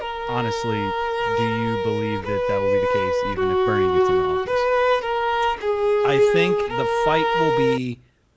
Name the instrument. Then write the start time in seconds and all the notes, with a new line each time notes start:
violin
0.00 A#4
2.24 B4
3.35 F#4
4.46 B4
5.01 A#4
5.60 G#4
6.69 A#4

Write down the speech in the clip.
honestly do you believe that that will be the case even if Bernie gets into office? I think the fight will be